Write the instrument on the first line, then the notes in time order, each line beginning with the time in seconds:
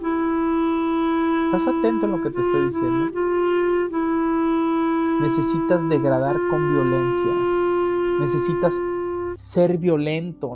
clarinet
0.00 E4
2.32 F4
2.71 E4
3.12 F4
3.90 E4
6.24 F4